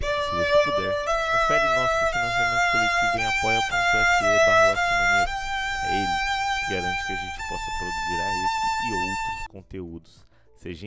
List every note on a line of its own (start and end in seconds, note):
0.02 1.07 D5
1.07 2.12 E5
2.12 3.17 F5
3.17 3.70 G5
3.70 4.21 F5
4.21 4.74 E5
4.74 5.26 F5
5.26 7.37 G5
7.38 9.46 A5